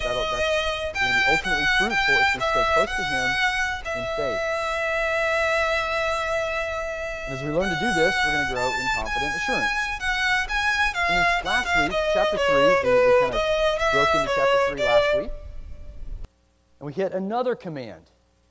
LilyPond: \new Staff \with { instrumentName = "violin" } { \time 4/4 \tempo 4 = 126 dis''2 g''4 fis''4 | g''4 e''4 fis''2 | e''1~ | e''1 |
fis''2 a''4 gis''4~ | gis''4 fis''4 gis''4 f''4 | fis''8 f''8 dis''4 cis''4 b'4 | dis''4 e''4 cis''4 d''4 | }